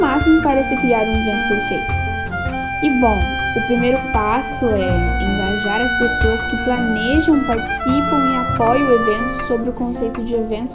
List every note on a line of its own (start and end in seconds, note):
0.00 0.46 F5
0.48 2.31 G5
2.31 2.51 F5
2.51 4.80 G5
4.80 7.32 F#5
7.32 7.55 E5
7.57 7.68 F#5
7.68 7.79 G5
7.79 8.59 E5
8.59 9.62 D5